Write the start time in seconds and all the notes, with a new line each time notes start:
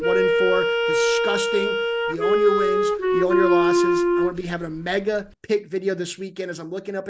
0.00 A#4
2.17 G#4
2.99 F#4
3.26 F4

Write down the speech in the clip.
One and four, disgusting. You own your wins, you own your losses. I'm going to be having a mega pick video this weekend as I'm looking up